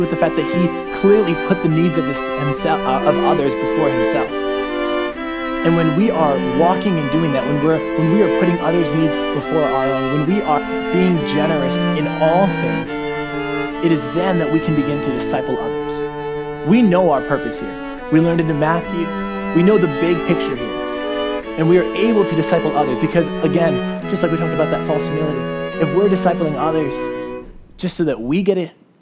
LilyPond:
<<
  \new Staff \with { instrumentName = "violin" } { \time 4/4 \tempo 4 = 70 c''4 g''4 e''4 d''4 | c''4 d''4 e''4 d''4~ | d''4 c''4 d''4 e''4 | f''4 d''4 g''4 f''4 |
e''2 fis''2~ | fis''2 e''2 | d''4 cis''2 dis''4 | e''4 cis''2 b'4 | }
  \new Staff \with { instrumentName = "violin" } { \time 4/4 g'2~ g'8 c''8 b'4 | a'4 g'8 f'8 e'4 a'4 | b'4 a'4. g'4. | a'2 ais'4 a'8 gis'8 |
a'1~ | a'4 b'2 a'8 g'8 | fis'8 gis'8 a'2. | gis'2 fis'2 | }
  \new Staff \with { instrumentName = "viola" } { \time 4/4 e'4 d'4 c'8 g'4 f'8 | e'4 d'4 c'2 | b4 e'4 d'4 c'4~ | c'4 d'4. cis'8 d'4~ |
d'4 cis'4 d'2~ | d'2. cis'4 | d'4 e'2 fis'4 | b2 ais4 dis'4 | }
  \new Staff \with { instrumentName = "cello" } { \time 4/4 c'4 b4 c'4 g4 | a4 b4 c'4 fis4 | gis4 a4 b4 c'4 | a4 g8 f8 e4 d4 |
a4 a,4 d2 | d'8 cis'8 b8 a8 g4 a4 | b4 a4 gis4 fis4 | e2 fis4 b,4 | }
>>